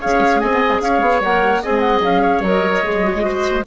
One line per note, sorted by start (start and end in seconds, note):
0.00 0.42 C#4
0.00 1.23 G#4
0.00 0.40 C#5
0.00 0.40 F5
0.40 0.81 C4
0.40 0.80 D#5
0.40 0.80 G#5
0.81 1.01 C#4
0.81 1.62 C#5
0.81 1.21 F5
1.01 1.21 B3
1.22 1.64 A#3
1.22 1.63 A#4
1.22 1.63 F#5
1.62 2.02 C4
1.62 2.43 G#4
1.62 2.21 D#5
1.62 1.79 G#5
1.79 1.99 F#5
2.02 2.42 C#4
2.02 2.43 F5
2.21 3.22 C#5
2.42 2.82 F#3
2.42 2.84 A#4
2.42 3.64 D#5
2.84 3.64 G#3
2.84 3.03 G#4
3.03 3.13 F#4
3.17 3.20 F4
3.17 3.61 F#4
3.24 3.64 C5